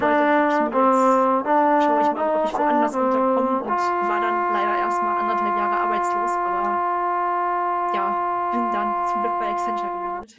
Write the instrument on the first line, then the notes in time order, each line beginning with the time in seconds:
trombone
0.00 D4
0.72 C4
1.45 D4
2.16 D#4
2.56 D4
2.91 C4
3.68 F4